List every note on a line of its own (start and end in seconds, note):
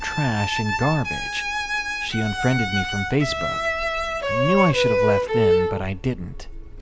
0.00 1.04 A5
1.04 2.09 G#5
2.11 3.16 F#5
3.20 4.22 E5
4.22 4.73 C#5
4.73 5.25 B4
5.28 5.80 A4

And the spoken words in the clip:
trash and garbage. She unfriended me from Facebook. I knew I should have left then, but I didn't.